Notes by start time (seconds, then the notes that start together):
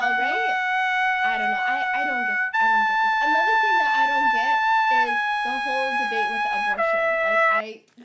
0.00 F#5
2.53 A5
5.06 G#5
6.77 E5